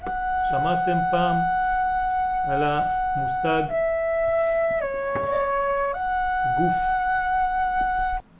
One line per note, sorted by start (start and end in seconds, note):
0.00 3.68 F#5
3.68 4.81 E5
4.81 5.93 C#5
5.93 8.20 F#5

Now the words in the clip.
שמעתם פעם על המושג גוף.